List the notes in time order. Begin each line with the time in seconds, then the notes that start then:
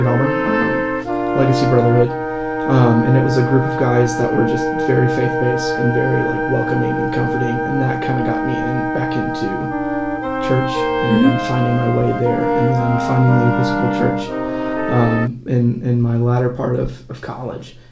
0.00 C4 D#4 A4 C5
1.04 D4 F4 A#4 F5
2.06 D#4 G5
4.08 D#3
8.17 D#4
9.69 D4
10.21 C4 C5
10.73 A#3
11.21 G#3 F5
12.22 A#3 D4 A#4
12.74 G#3 C4
13.25 G3 D4
14.25 C3 D#4 D#5
14.75 A4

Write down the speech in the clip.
at Auburn, um, Legacy Brotherhood. Um, and it was a group of guys that were just very faith based and very like welcoming and comforting, and that kind of got me in back into church and, Mhm. and finding my way there, and then finding the Episcopal Church um, in in my latter part of, of college,